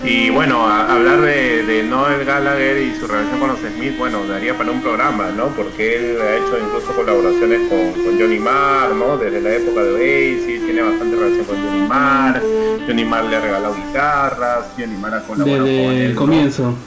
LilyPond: \new Staff \with { instrumentName = "viola" } { \time 4/4 \tempo 4 = 136 c'4 dis'4 f'4 dis'4~ | dis'8 d'8 dis'2 d'4 | dis'1~ | dis'4. f'8 g'4 gis'8 g'8 |
f'4. e'8 f'4 g'4~ | g'4 f'2. | e'4 f'4 d'4 c'4 | a4 d'2. | }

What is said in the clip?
Y bueno, hablar de, Noel Gallagher y su relación con los Smith, bueno, daría para un programa, ¿no? Porque él ha hecho incluso colaboraciones con, con Johnny Marr, ¿no? Desde la época de Oasis, tiene bastante relación con Johnny Marr. Johnny Marr le ha regalado guitarras, Johnny Marr ha colaborado Desde con el comienzo.